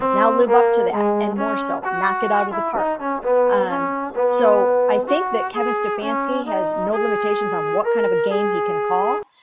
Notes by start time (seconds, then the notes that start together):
0.00 C4
0.46 A#3
0.92 G#3
1.36 C#4
1.84 F#4
2.51 E4
2.77 D#4
2.99 C#4
3.23 B3
3.68 C#4
4.15 B3
5.07 F#4
5.54 G#4
6.01 C#4
6.46 D#4
6.92 G#4
7.84 A#4
8.30 G#4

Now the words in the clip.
Now live up to that and more so knock it out of the park. Um, so I think that Kevin Stefanski has no limitations on what kind of a game he can call.